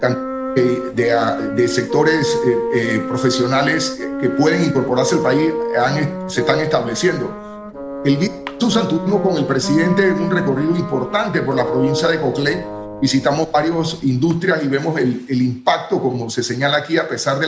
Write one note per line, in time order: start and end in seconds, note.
0.00 0.94 C4
0.95 1.87 C#4
1.87 2.81 A#3
2.81 3.97 C4
3.97 4.90 C#4
4.93 5.86 A#3
5.87 6.33 F#3
6.33 6.79 D#3
6.79 7.72 G#3
7.72 8.66 C#3
8.68 9.12 F#3
9.12 9.58 F3
9.62 10.53 G3
10.53 11.47 G#3
11.49 12.43 D#3
12.45 13.38 G#2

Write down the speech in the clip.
de, sectores eh, eh, profesionales que pueden incorporarse al país se están estableciendo. El Susan tuvimos con el presidente un recorrido importante por la provincia de Coclé. Visitamos varias industrias y vemos el, el impacto, como se señala aquí, a pesar de